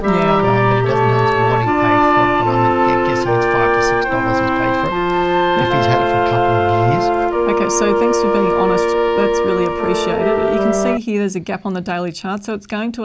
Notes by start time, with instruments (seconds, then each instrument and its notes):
0.00 bassoon G3, clarinet G4, oboe E5, flute A#5
0.43 oboe D5
0.81 bassoon A3, oboe C#5, flute A5
1.63 bassoon D4, clarinet F4, oboe D5
2.44 bassoon C4, oboe A4
3.24 bassoon A#3, oboe D5, flute G5
4.03 bassoon C4, clarinet E4, oboe C5
4.89 bassoon F3, clarinet F4, flute A5
5.68 bassoon A3, flute F5
7.30 bassoon A#3, oboe A#4, flute D5
9.77 bassoon A3
10.17 clarinet G4, flute E5
10.55 bassoon G3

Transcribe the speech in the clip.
Yeah, well- um, but he doesn't tell us what he paid for it. But I'm guessing it's five to six dollars he's paid for it. Yep. If he's had it for a couple of years, Okay, so thanks for being honest. That's really appreciated. You can see here there's a gap on the daily chart, so it's going to